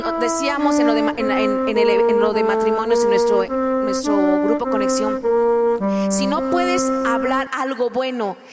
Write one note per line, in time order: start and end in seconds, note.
0.00 0.56 E4
0.56 1.13 D4
1.18 1.73 C4
1.73 2.31 A#3
2.31 2.87 A3
2.87 3.45 A#3
3.48 4.02 C4
4.02 4.60 D4
4.63 5.20 C4
5.22 5.78 A#3
5.78 6.34 G3
6.34 7.47 C4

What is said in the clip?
decíamos en lo de, en, lo de matrimonios en nuestro, nuestro grupo Conexión, si no puedes hablar algo bueno